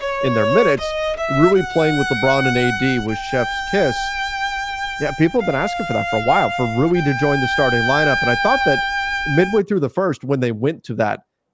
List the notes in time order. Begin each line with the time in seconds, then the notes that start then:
0.00 C#5
0.78 D#5
1.16 E5
1.55 F#5
3.08 G5
5.39 F5
6.93 G5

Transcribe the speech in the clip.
in their minutes. Rui playing with LeBron and AD was Chef's kiss. Yeah, people have been asking for that for a while for Rui to join the starting lineup, and I thought that midway through the first, when they went to that,